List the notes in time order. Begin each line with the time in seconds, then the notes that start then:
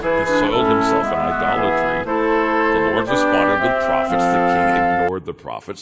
0.00 E3 E4 G#4 B4
0.27 D4
0.50 A2 C#4 E4 A4
1.01 G#3 B3 E5
1.30 F#4
1.56 E3 G#4
2.04 A3 E4 A4 C5
3.05 B3 D4 G4 D5
3.56 C4 E5
4.08 F3 A4 F5